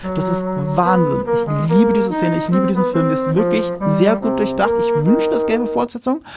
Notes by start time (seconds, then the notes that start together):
0.02 F#3
0.82 B3
1.26 A#3
1.46 G#3
1.68 A#3
2.09 D#4
2.51 C4
2.74 B3
2.93 C4
3.35 F3
3.80 G3
4.20 C3
4.62 A#3
5.03 D#3